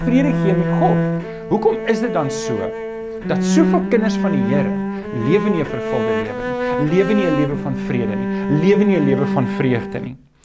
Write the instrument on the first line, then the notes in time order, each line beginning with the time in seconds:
cello
0.00 E3
1.22 A3
3.24 F#3
3.82 G3
5.03 G#3
5.67 A3
6.26 B3
6.88 C4
7.51 G3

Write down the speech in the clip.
vrede gee met God. Hoekom is dit dan so dat soveel kinders van die Here lewe nie 'n vervulde lewe nie. Lewe nie 'n lewe van vrede nie. Lewe nie 'n lewe van vreugde nie.